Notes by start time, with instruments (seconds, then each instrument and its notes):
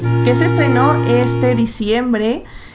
0.00 tuba A#2, clarinet C#4, viola F4, violin A#4